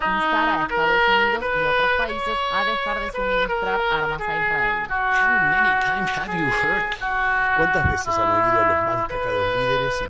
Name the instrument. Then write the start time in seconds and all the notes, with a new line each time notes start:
oboe
0.00 D#4
0.69 A#4
1.40 B4
2.07 C#5
3.13 B4
3.48 A#4
4.19 G#4
4.88 F#4
6.27 G#4
7.00 F#4
8.04 E4
9.09 B4